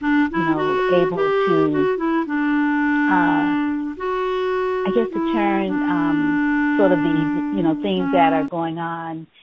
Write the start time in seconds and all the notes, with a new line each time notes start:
0.01 D4
0.30 E4
0.55 F#4
1.13 G4
1.70 F#4
1.97 E4
2.26 D4
3.96 F#4
5.09 E4
5.65 D4
7.94 C#4